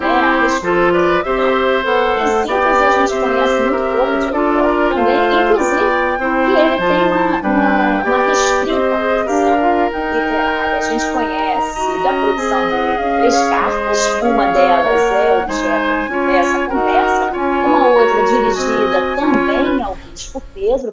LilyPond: <<
  \new Staff \with { instrumentName = "flute" } { \time 4/4 \tempo 4 = 97 c''4. d''8 e''4 fis''4 | g''4 e''2 d''4 | f''4 g''2 a''4 | g''2 dis''4 f''4 |
g''2 ais''2 | gis''8 fis''8 f''4 dis''4 f''4 | fis''4 gis''2 fis''4 | gis''4 ais''4 gis''2 | }
  \new Staff \with { instrumentName = "oboe" } { \time 4/4 g'4 a'8 b'8 c''2 | d''4 c''4 ais'4 a'8 ais'8 | c''4 d''4 c''2 | b'4 d''4 c''4 ais'4~ |
ais'2. dis''4~ | dis''4. cis''8 c''4 cis''4~ | cis''4 c''4 cis''4 ais'4 | cis''2 dis''4 cis''8. b'16 | }
  \new Staff \with { instrumentName = "clarinet" } { \time 4/4 e'4 f'4 g'4 a'4 | g'2. f'4~ | f'2 e'4 f'8 e'8 | d'4 g'4. gis'8 g'8 f'8 |
dis'2. fis'4 | gis'1 | ais'4 dis'4 f'4 fis'4 | f'4 fis'2 f'4 | }
  \new Staff \with { instrumentName = "bassoon" } { \time 4/4 c'4 f4 c'4 b8 a8 | b4 c'4. cis'8 d'4 | a4 b4 c'4 f4 | g4 b4 c'4 d'4 |
dis'2.~ dis'8 cis'8 | c'4 cis'4 gis4 cis'8 c'8 | ais4 gis4 cis'4 dis'4 | cis'8 b8 ais4 c'4 cis'4 | }
>>